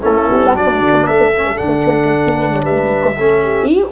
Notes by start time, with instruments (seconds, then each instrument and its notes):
0.00 tuba A3, trombone C#4, horn E4, trumpet A4
0.29 tuba G3
0.53 tuba F#3, trombone D4, horn F#4, trumpet D5
0.79 tuba D3
1.06 tuba A3, horn A4, trumpet E5
1.36 trombone C#4
1.56 tuba D3, trombone D4, trumpet F#5
2.37 horn B4
2.52 horn C#5
2.63 tuba G3, horn B4, trumpet E5
3.17 tuba A3, trombone C#4, horn A4
3.43 horn G4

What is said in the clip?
como un lazo mucho más estrecho entre el cine y el público. Y,